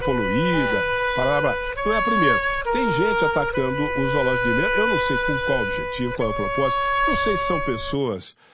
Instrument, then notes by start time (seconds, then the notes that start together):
oboe
0.00 B4
1.76 C#5
2.65 A#4
3.53 B4
6.19 C#5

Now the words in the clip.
poluída. É. Não é a primeira. Tem gente atacando o zoológico de Limeira. Eu não sei com qual objetivo, qual é o propósito. Não sei se são pessoas